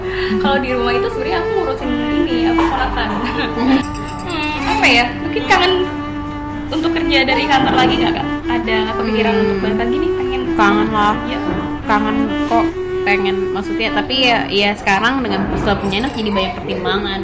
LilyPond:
\new Staff \with { instrumentName = "viola" } { \time 4/4 \tempo 4 = 132 fis'4. g'4 a'4. | d'4 e'4 d'2~ | d'2 cis'4 d'4~ | d'2. e'4 |
d'4 e'4 d'8 e'8 fis'8 g'8 | a'4 fis'2 e'4 | d'2 cis'4 d'8 e'8 | fis'2 e'8 d'8 cis'4 | }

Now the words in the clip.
kalau di rumah itu sebenarnya aku ngurusin ini apa ponakan. Hmm, apa ya mungkin kangen untuk kerja dari kantor lagi nggak kak? Ada kepikiran Hmm. untuk balik lagi nih? Pengen Kangen lah. kerja kangen kok pengen maksudnya tapi ya ya sekarang dengan setelah punya anak jadi banyak pertimbangan.